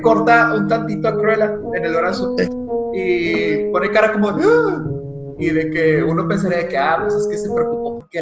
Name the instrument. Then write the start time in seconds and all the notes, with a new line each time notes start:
tuba
0.00 D#3
1.07 G#3
1.64 A#3
2.16 B3
2.67 A#3
3.25 G#3
4.30 D#3
4.84 C#3
5.38 D#3
5.92 E3
6.42 F#3
6.99 G#3
7.49 A#3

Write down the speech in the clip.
corta un tantito a Cruella en el brazo. Y pone cara como, "Ah", y de que uno pensaría de que, ah, pues es que se preocupó porque